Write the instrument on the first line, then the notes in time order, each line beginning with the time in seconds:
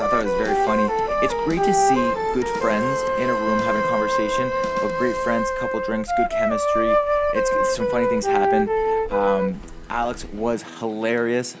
flute
0.00 D5
0.23 B4
0.46 G4
0.67 C5
0.87 A4
1.07 D5
1.29 A#4
1.56 G4
1.95 C5
2.14 A4
2.40 A#4
2.60 C5
6.07 F5
6.29 E5
6.50 D5
7.34 C5
7.78 B4
8.22 G4
8.66 A4
9.10 B4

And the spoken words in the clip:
I thought it was very funny. It's great to see good friends in a room having a conversation, but great friends, a couple drinks, good chemistry. It's some funny things happen. Um, Alex was hilarious.